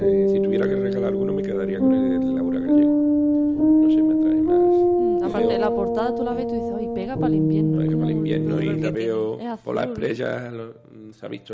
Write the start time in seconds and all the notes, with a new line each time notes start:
0.00 G3
1.79 C4
2.66 D4
3.57 D#4
4.46 F4
5.35 A#3
7.15 D#3